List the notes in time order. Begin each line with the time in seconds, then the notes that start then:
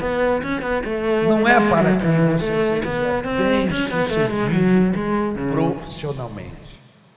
0.00 B3
0.42 C#4
0.62 B3
0.84 A3
1.46 G#3
1.79 F#3
2.03 E3
2.40 A3
2.84 B3
3.24 C4
3.71 C#4
3.90 B3
4.09 A3
4.30 G#3
4.52 F#3
4.95 G#3
5.35 C#3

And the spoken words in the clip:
não é para que você seja bem sucedido profissionalmente.